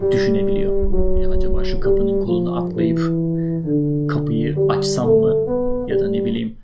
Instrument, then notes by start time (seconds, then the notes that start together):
tuba
0.00 G3
0.91 F#3
1.83 G3
2.26 F3
2.76 E3
3.64 D3
4.55 G3
5.04 A3
5.46 B3
5.89 G3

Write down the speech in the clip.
düşünebiliyor. Ya acaba şu kapının kolunu atlayıp kapıyı açsam mı ya da ne bileyim